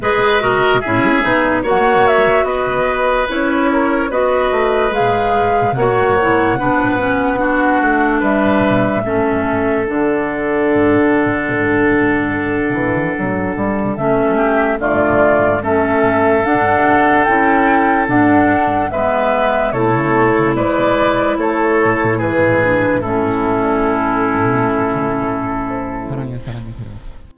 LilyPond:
<<
  \new Staff \with { instrumentName = "flute" } { \time 4/4 \tempo 4 = 73 dis''4 e''4 fis''8 e''8 dis''4 | cis''4 dis''4 f''4 fis''4~ | fis''2 e''2 | fis''1~ |
fis''4 e''4 d''4 e''4 | fis''4 g''4 fis''4 e''4 | cis''4 d''4 cis''4 b'4 | a'1 | }
  \new Staff \with { instrumentName = "oboe" } { \time 4/4 b'8 ais'8 gis'4 cis''4 b'4~ | b'8 ais'8 b'2 cis''4 | b'4 fis'4 b'4 a'4~ | a'1~ |
a'4. g'8 f'4 a'4~ | a'2. b'4 | a'4 b'4 a'4 gis'4 | e'1 | }
  \new Staff \with { instrumentName = "clarinet" } { \time 4/4 gis'8 fis'8 e'8 dis'8 fis'2 | e'4 fis'4 gis'4 fis'8 e'8 | d'8 cis'8 d'2 cis'4 | d'1~ |
d'4 cis'4 a4 cis'4 | d'4 e'4 d'4 b4 | e'2.~ e'8 d'8 | cis'1 | }
  \new Staff \with { instrumentName = "bassoon" } { \time 4/4 gis4 cis'8 b8 ais4 b4 | cis'4 b8 a8 gis4 ais4 | b4. a8 g4 a4 | d2.~ d8 e8 |
fis8 g8 a4 d4 a4 | d'4 cis'4 d'4 gis4 | a4 gis4 a4 e4 | a,1 | }
>>